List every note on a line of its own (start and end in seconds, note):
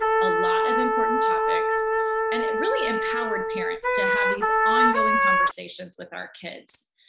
0.00 3.83 A4
3.83 4.38 B4
4.41 4.94 A4
4.94 5.49 C#5